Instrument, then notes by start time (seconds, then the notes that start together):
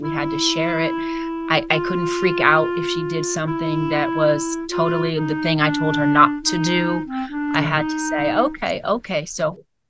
clarinet
0.00 E4
1.69 F4
3.44 E4
4.68 F4
5.14 D#4
5.57 D4
6.41 D#4
7.05 C4
7.29 D4
7.69 D#4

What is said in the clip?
We had to share it. I, I couldn't freak out if she did something that was totally the thing I told her not to do. I had to say, okay, okay, so